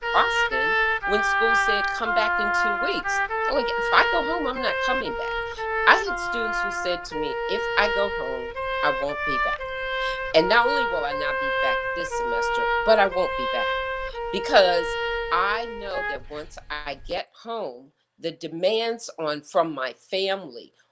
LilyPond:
\new Staff \with { instrumentName = "oboe" } { \time 4/4 \tempo 4 = 119 ais'4 a'4 g'2 | f'2 g'8 a'8 ais'4~ | ais'4 c''4 ais'4 a'4 | f'2 ais'2~ |
ais'4 c''4 d''4 c''4~ | c''8 ais'4. c''2 | ais'2 c''2 | ais'2.~ ais'8 gis'8 | }